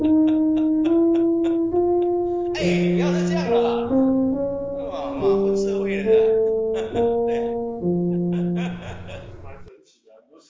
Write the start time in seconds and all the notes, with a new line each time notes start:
0.00 D#4
0.84 E4
1.71 F4
2.60 F3
3.45 A#3
3.89 C4
4.32 C#4
5.20 G3
6.04 A3
6.94 A#3
7.81 F3